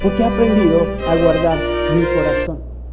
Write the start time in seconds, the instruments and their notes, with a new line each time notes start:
0.00 cello G3, viola G4, violin B4 D5
0.98 cello C4, violin C5 D#5
1.48 cello D4, viola F4, violin A#4 D5
1.73 cello D#4
1.98 cello F4, violin C5
2.23 viola D#4
2.34 viola D4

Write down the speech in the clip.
Porque he aprendido a guardar mi corazón.